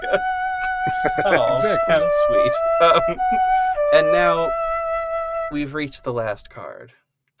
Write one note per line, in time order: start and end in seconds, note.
0.00 1.35 F#5
1.36 1.96 E5
1.97 2.53 D5
2.53 3.13 E5
3.15 3.75 F#5
3.75 4.34 D5
4.34 5.54 E5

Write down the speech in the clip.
you. Oh, exactly. how sweet. Um, and now we've reached the last card.